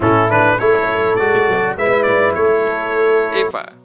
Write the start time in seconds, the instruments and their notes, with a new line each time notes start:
0.00 tuba A2, trombone C#4, horn E4, trumpet A4
0.29 trombone D4, trumpet B4
0.58 tuba A3, trombone E4, horn A4, trumpet C#5
1.15 tuba G#3, trombone F#4, trumpet D5
1.47 tuba F#3
1.76 tuba G#3, trombone E4, horn B4, trumpet E5
2.02 trumpet D5
2.34 tuba A3, horn A4, trumpet C#5